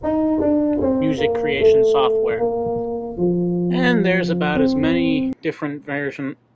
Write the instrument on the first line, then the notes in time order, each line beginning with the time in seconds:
tuba
0.03 D#4
0.40 D4
0.81 C4
1.18 A#3
1.59 A3
2.38 A#3
3.17 F3
4.54 C4